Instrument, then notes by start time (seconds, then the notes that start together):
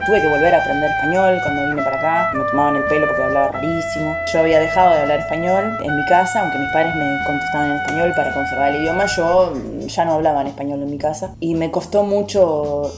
trumpet
0.00 G5
1.15 F#5
1.76 E5
2.34 D5
3.53 E5
5.86 F#5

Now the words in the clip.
Tuve que volver a aprender español cuando vine para acá. Me tomaban el pelo porque hablaba rarísimo. Yo había dejado de hablar español en mi casa, aunque mis padres me contestaban en español para conservar el idioma. Yo ya no hablaba en español en mi casa y me costó mucho.